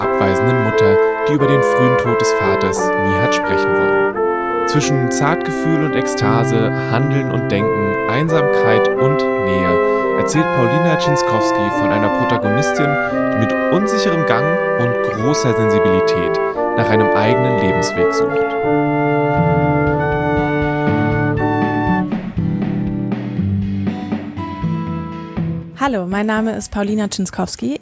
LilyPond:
<<
  \new Staff \with { instrumentName = "trumpet" } { \time 4/4 \tempo 4 = 87 c''2 d''4 c''4 | d''4 ais'4 a'4 g'4~ | g'2. c''4 | d''4 e''2 gis''4 |
a''2 g''8 f''8 dis''4 | d''2 cis''2 | d''4 e''4. f''4.~ | f''4 fis''2 a''4 | }
  \new Staff \with { instrumentName = "horn" } { \time 4/4 g'4 a'4 b'4 a'4~ | a'4 g'4 f'2 | e'8 d'8 e'2. | g'2 gis'8 ais'8 c''4~ |
c''4 d''2~ d''8 c''8 | b'2 a'4. g'8 | f'4 ais'4 a'2~ | a'1 | }
  \new Staff \with { instrumentName = "trombone" } { \time 4/4 e'2 f'4 e'4 | d'2 c'2~ | c'1 | b4 c'2 f'4~ |
f'2 g'2~ | g'2 e'2 | d'2 cis'4 d'4~ | d'2. fis'4 | }
  \new Staff \with { instrumentName = "tuba" } { \time 4/4 c'4 a4 gis4 a8 g8 | fis4 g4 a8 ais8 c'4~ | c'4 c2 a4 | g4 c'4 gis8 g8 f4 |
f'8 e'8 d'8 c'8 b4 c'4 | g2 a2 | ais8 a8 g4 a4 d4~ | d2. d'4 | }
>>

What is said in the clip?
abweisenden Mutter, die über den frühen Tod des Vaters nie hat sprechen wollen. Zwischen Zartgefühl und Ekstase, Handeln und Denken, Einsamkeit und Nähe erzählt Paulina Czynskowski von einer Protagonistin, die mit unsicherem Gang und großer Sensibilität nach einem eigenen Lebensweg sucht. Hallo, mein Name ist Paulina Czynskowski.